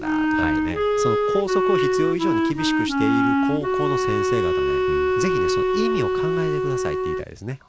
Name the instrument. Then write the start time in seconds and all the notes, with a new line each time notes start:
clarinet
0.00 D#4
0.72 G#4
1.45 F#4
2.16 E4
2.54 D#4
2.87 C#4
3.60 F#4